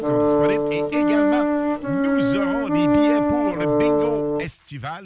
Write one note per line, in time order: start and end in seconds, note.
0.00 0.88 D3
0.90 1.78 D4
1.82 2.67 C#4
2.67 3.54 D4
3.54 4.42 D3